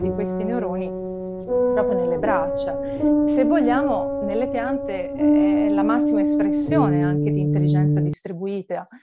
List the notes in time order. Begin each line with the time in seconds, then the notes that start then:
0.00 F#3
1.47 B3
2.24 C#4
2.99 D4
3.72 C#4
5.18 D4
6.68 D3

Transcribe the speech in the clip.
di questi neuroni proprio nelle braccia. Se vogliamo, nelle piante è la massima espressione anche di intelligenza distribuita,